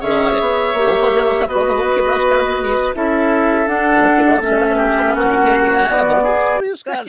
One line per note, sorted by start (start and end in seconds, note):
0.00 0.38 C#4
0.00 0.74 G#4
0.00 1.46 C#5
0.00 1.47 E5
0.40 0.73 B3
0.73 1.46 A#3
0.73 1.48 G4
1.47 2.93 B3
1.47 2.94 F#4
1.47 2.95 B4
1.47 2.93 D#5
2.94 3.67 C#4
2.94 3.66 E4
2.94 4.77 A4
2.94 3.67 E5
3.66 4.40 D4
3.66 4.40 F#5
4.40 5.14 A3
4.40 5.87 C#4
4.40 5.15 E5
4.77 5.13 G4
5.14 5.87 A#3
5.14 6.23 F#4
5.14 5.88 F#5
5.87 6.60 B3
5.87 6.60 D5
6.23 6.59 G#4